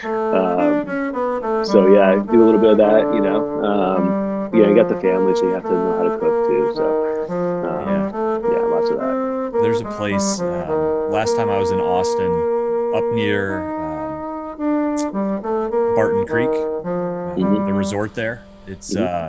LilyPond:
\new Staff \with { instrumentName = "bassoon" } { \time 4/4 \tempo 4 = 107 a4 d'8 cis'8 b8 a8 g4 | a4 d2 g4 | f4 ais4 a4 ais4 | dis4 f4 g8 a8 ais4 |
c'4 ais8 gis8 g8 f8 dis4 | ais1 | dis'2 d'4 g8 a8 | ais4 dis4 f4 g4 | }